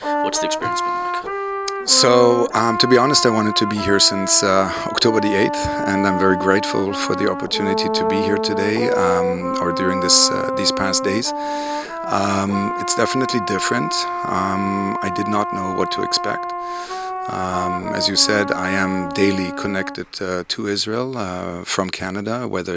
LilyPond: \new Staff \with { instrumentName = "trombone" } { \time 4/4 \tempo 4 = 96 d'8 dis'8 f'4 g'4 c'4 | f'2 e'2 | d'2. cis'4 | a2 b4 c'4~ |
c'2 d'4 e'4 | f'1~ | f'2. fis'4 | f'8 dis'8 cis'2. | }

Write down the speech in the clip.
What's the experience been like? So, um, to be honest, I wanted to be here since uh, October the 8th, and I'm very grateful for the opportunity to be here today um, or during this uh, these past days. Um, it's definitely different. Um, I did not know what to expect. Um, as you said, I am daily connected uh, to Israel uh, from Canada, whether